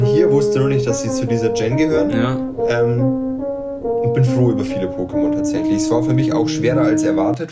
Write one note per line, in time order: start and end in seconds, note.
0.00 0.83 G#3
0.87 1.06 C#4
1.06 1.27 C4
1.27 1.69 A#3
1.70 1.91 D#4
1.94 2.10 D4
2.10 2.53 C4
2.57 2.97 A#3
2.97 3.38 C4
3.38 3.81 C#4
3.83 4.26 A#3
4.26 4.68 C4
4.68 5.10 C#4
5.12 5.54 D4
5.55 6.29 D#4
6.29 6.71 D#3
6.71 7.34 D#4